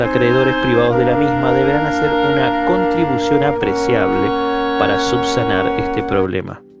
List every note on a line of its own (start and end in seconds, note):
0.00 0.90 C4
0.00 0.90 D#4
0.00 0.91 C5
0.00 0.89 G#5
0.89 6.26 A#3
0.89 3.58 D4
0.89 3.59 A#4
0.89 3.57 F5
3.58 6.26 C#4
3.58 6.26 C#5
3.58 6.26 F#5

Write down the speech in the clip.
acreedores privados de la misma deberán hacer una contribución apreciable para subsanar este problema.